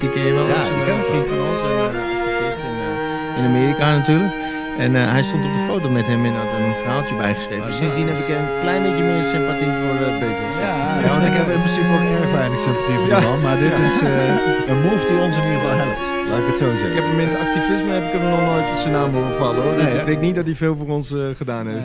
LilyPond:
<<
  \new Staff \with { instrumentName = "violin" } { \time 4/4 \tempo 4 = 94 cis''2 dis''4 f''4 | g''1 | ais''4 gis''2. | f''1~ |
f''4 fis''4 gis''4 ais''4~ | ais''4 gis''4 fis''4 gis''4~ | gis''2 ais''4 g''4 | f''2 dis''2 | }
  \new Staff \with { instrumentName = "violin" } { \time 4/4 gis'4 ais'4 c''4 ais'4~ | ais'1~ | ais'4 c''2. | gis'1 |
ais'2 cis''2~ | cis''4. b'8 ais'4 gis'4 | c''4 cis''8 b'8 ais'2~ | ais'8 c''8 ais'8 gis'8 g'2 | }
  \new Staff \with { instrumentName = "viola" } { \time 4/4 f'4. fis'4 gis'8 f'4 | dis'1~ | dis'1 | cis'1~ |
cis'2 gis'4. fis'8~ | fis'4 f'4 fis'4 dis'4~ | dis'4 f'2 dis'4~ | dis'4 d'4 ais2 | }
  \new Staff \with { instrumentName = "cello" } { \time 4/4 cis'8 c'8 ais4 gis4 ais4 | dis2 dis'2 | g4 gis2. | cis2. cis'4 |
ais4 fis4 f4 fis8 gis8 | ais8 b8 cis'4 dis'4 c'4 | gis4 cis'4 d'4 dis'4 | ais4 ais,4 dis2 | }
>>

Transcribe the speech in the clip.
Die ken je wel. Ja, die een ken ik wel, vriend ja. van ons. Een eh, activist in, eh, in Amerika natuurlijk. En eh, hij stond op de foto met hem en had een verhaaltje bijgeschreven. Ah, dus sindsdien nice. heb ik een klein beetje meer sympathie voor eh, Bezos. Ja. Ja, want ik heb in principe ook erg weinig sympathie voor die man. Maar dit is eh, een move die ons in ieder geval helpt. Laat ik het zo zeggen. Ik heb hem in het activisme heb ik hem nog nooit zijn naam horen vallen hoor. Dus Nee, ik denk niet dat hij veel voor ons gedaan heeft.